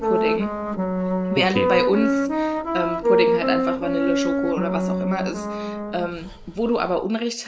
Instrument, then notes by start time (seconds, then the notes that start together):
bassoon
0.00 A3
0.38 G#3
0.76 F#3
1.52 B3
1.90 C#4
2.28 D#4
2.64 E4
3.02 A#3
3.39 C4
3.79 C#4
4.55 F#3
5.31 G#3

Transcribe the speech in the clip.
Pudding. Während Okay. bei uns ähm, Pudding halt einfach Vanille, Schoko oder was auch immer ist. Ähm, wo du aber Unrecht